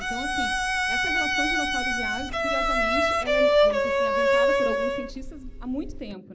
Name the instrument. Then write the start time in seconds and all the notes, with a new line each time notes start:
violin
0.00 F#5
2.32 E5
3.26 D5
3.72 C#5